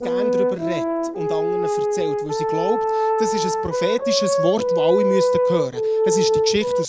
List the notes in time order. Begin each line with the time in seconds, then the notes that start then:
0.01 B3
0.57 E4
1.14 G#4
2.27 A4
3.70 B4
3.99 C#5
4.57 B4
5.73 A4
6.59 B4